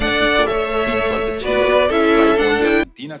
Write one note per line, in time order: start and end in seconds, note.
0.00 0.46 D4
0.00 1.40 A4
0.00 0.47 D5
0.00 0.45 F#5
0.45 1.42 A3
0.45 1.42 C#5
0.45 1.41 E5
1.40 1.89 B3
1.40 1.88 F#4
1.40 1.87 B4
1.40 1.91 D5
1.87 2.38 C#4
1.87 2.37 E4
1.87 2.83 A4
1.87 2.38 E5
2.37 2.60 D4
2.37 2.84 D4
2.37 2.62 F#5
2.63 2.84 E4
2.63 2.84 G5